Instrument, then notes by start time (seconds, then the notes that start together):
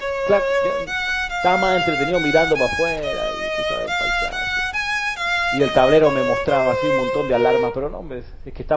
violin
0.00 C#5
0.87 F#5
1.29 F5
2.12 F#5
2.54 G#5
3.03 D#5
3.87 F5
4.32 F#5
4.73 G#5
5.16 F5
5.59 D#5
6.03 C#5
6.46 C5
7.31 A#4